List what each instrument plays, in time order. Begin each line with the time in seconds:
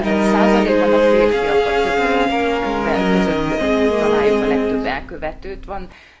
0.00 cello G3, viola D#4, violin A#4 D#5
0.66 cello G#3, violin G#4 C5
1.31 cello C#4, viola C#4, violin F5
1.97 cello C4
2.29 cello A#3, violin A#4
2.64 cello G#3
2.93 cello F#3, violin D#5
3.28 cello D#3
3.58 cello G#3, viola C4, violin G#4
3.90 viola A#3
4.27 viola C4